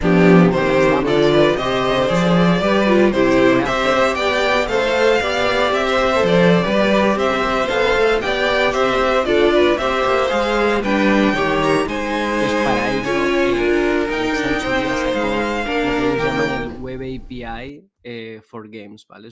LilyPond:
<<
  \new Staff \with { instrumentName = "violin" } { \time 4/4 \tempo 4 = 115 g'4 c''4 d''4 dis''4 | d''2 c''4 e''4 | g''4 f''2 e''4 | d''4.~ d''16 e''4 f''4 g''16~ |
g''8. e''4 d''4 e''4 f''16~ | f''8. g''4. ais''8 gis''4~ gis''16~ | gis''2. g''4~ | g''4 f''2 g''4 | }
  \new Staff \with { instrumentName = "violin" } { \time 4/4 d'4 g'4 a'8 b'8 c''4~ | c''4 b'4 g'4 c''4 | d''4 c''4 d''4~ d''16 c''8.~ | c''8. b'4 c''2 d''16~ |
d''8. c''4 a'8 b'8 c''4~ c''16~ | c''8. b'4 cis''4 c''4~ c''16~ | c''4 cis''4 ais'2 | c''2 ais'2 | }
  \new Staff \with { instrumentName = "viola" } { \time 4/4 b4 c'4 f'4 g'4 | gis'4 g'8 f'8 e'4 g'4~ | g'4 a'4 g'4.~ g'16 a'16~ | a'8. g'2 a'4 g'16~ |
g'4.~ g'16 f'4 g'4 gis'16~ | gis'8. d'4 g'4 dis'4~ dis'16~ | dis'4 f'2 dis'4~ | dis'2 d'4 ais4 | }
  \new Staff \with { instrumentName = "cello" } { \time 4/4 f4 dis4 d4 c4 | f4 g4 c4 c'4 | b4 a4 b4 c'4 | f8. g4 c'4 b8 a8 b16~ |
b8. c'4 d'4 c'8 ais8 gis16~ | gis8. g4 dis4 gis4~ gis16~ | gis4 cis'4 d'4 dis'8 d'8 | c'8 ais8 gis4 ais4 dis4 | }
>>